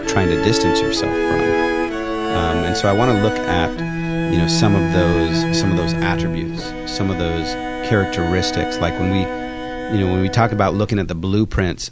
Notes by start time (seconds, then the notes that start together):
0.00 C#4 E4 A4 A5
0.95 B3 G#4 G#5
1.88 A3 C#5 F#5
2.83 B3 D#4 B4
3.76 E3 E4 G#5
6.57 B3 D#4 F#5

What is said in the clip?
trying to distance yourself from. Um, and so I want to look at, you know, some of those some of those attributes, some of those characteristics, like when we, you know, when we talk about looking at the blueprints